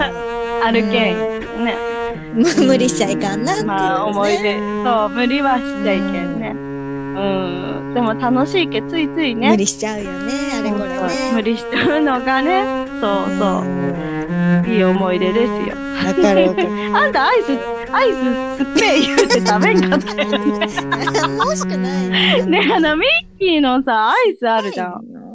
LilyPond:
\new Staff \with { instrumentName = "cello" } { \time 4/4 \tempo 4 = 84 ais4 a4 ais4 dis4~ | dis2 gis4 cis'4~ | cis'4 cis2.~ | cis2 cis'4 c'4 |
ais4 c'4 cis'4 cis8 dis8 | f8 fis8 gis4 cis'4 gis4 | ais4 c'4 cis'4 fis4 | gis4 cis4 fis2 | }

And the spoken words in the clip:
歩けん。ね。うん無理しちゃいかんなっていう、ね。まあ、思い出。そう、無理はしちゃいけんね。うん。でも楽しいけ、ついついね。無理しちゃうよね。あれこれ本ね当。無理しちゃうのがね。そうそう。うん。いい思い出ですよ。わかるわかる。あんたアイス、アイスすっぺえ言うて食べんかったよね。あもうしくないな。ね、あの、ミッキーのさ、アイスあるじゃん。